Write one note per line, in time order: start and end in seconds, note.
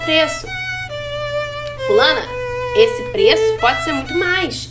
0.00 0.43 E5
0.45 0.89 F#5
0.89 1.77 D5
1.77 2.22 C5
2.25 3.14 B4
3.16 3.58 A4
3.58 4.03 E5
4.06 4.48 F#5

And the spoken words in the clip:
preço. Fulana, esse preço pode ser muito mais.